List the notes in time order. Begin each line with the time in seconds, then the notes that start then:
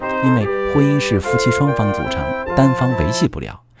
0.00 C4 D#4 G4 C5
0.22 A4
0.40 G3 G4 B4 D5
1.23 A3 F4 C5 F5
1.63 A#3 D5 G5
2.04 C4 E4 C5
2.46 F3 F4 A5
2.90 E4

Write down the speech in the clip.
因为婚姻是夫妻双方组成，单方维系不了。